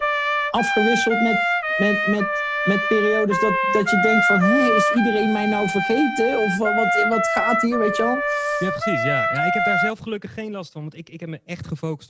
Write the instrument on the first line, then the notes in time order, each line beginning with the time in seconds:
trumpet
0.00 D5
0.57 G5
1.10 F5
1.62 D#5
2.18 D5
3.30 C5
3.85 F5
4.40 D5
4.96 G5
6.64 F5
7.11 E5
7.71 D5
8.80 E5
9.35 F5